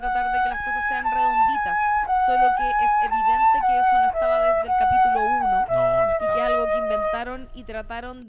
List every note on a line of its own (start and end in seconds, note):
0.00 0.50 F#5
0.50 1.02 G#5
1.03 1.54 A5
1.54 2.05 G#5
2.06 2.56 F#5
2.56 3.08 G#5
3.10 3.60 A5
3.60 4.12 F#5
4.13 4.64 E5
4.65 5.15 F#5
5.15 5.41 G#5
5.41 5.67 F#5
5.68 6.19 E5
6.19 7.22 D#5